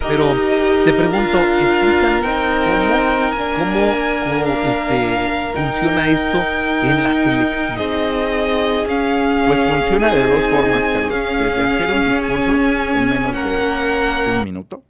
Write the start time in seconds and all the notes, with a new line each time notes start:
0.00 D#4 G4 A#4 D#5
1.11 D4 F4 F5
2.22 C4 D#4 G5
3.31 A#3 D4 G#5
4.45 F5
5.53 D#4 G5
7.76 C4 G#4 D#5
8.86 C#4 F5
9.99 C4 D#4 G#5
11.09 C#4 F5
12.22 G#5
13.33 A#3 A#4 F#5